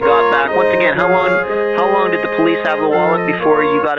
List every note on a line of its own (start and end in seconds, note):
0.00 0.48 A#3
0.00 0.46 F4
0.00 0.47 A#4
0.00 0.46 C#5
0.46 0.70 G#3
0.46 0.95 D#4
0.46 0.94 C5
0.46 0.95 D#5
0.70 0.93 F#3
0.93 1.18 F3
0.93 2.90 G#4
0.93 1.42 C#5
0.93 1.47 F5
1.22 1.47 F#3
1.42 2.92 G#3
1.42 3.35 C5
1.48 2.92 D#5
2.90 3.38 F3
2.90 3.38 A4
2.90 3.16 F5
3.16 3.40 D#5
3.38 3.87 A#3
3.38 3.87 F4
3.38 3.87 A#4
3.38 3.87 C#5